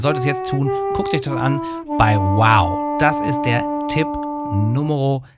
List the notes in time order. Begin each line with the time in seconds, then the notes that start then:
0.00 F#4
0.60 G4
1.22 E4
1.83 D4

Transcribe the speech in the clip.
sollte es jetzt tun. Guckt euch das an bei Wow. Das ist der Tipp Nummer